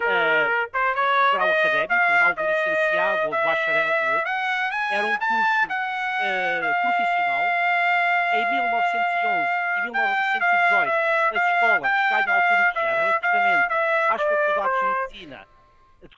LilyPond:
\new Staff \with { instrumentName = "trumpet" } { \time 4/4 \tempo 4 = 127 ais'4. c''8 cis''4 dis''4 | f''4 dis''2 e''4~ | e''4 fis''4 gis''4 a''4 | fis''2 f''2~ |
f''1~ | f''4 g''4 f''4 e''4 | f''4 g''4 f''4 e''4 | f''4 e''4 d''4 c''4 | }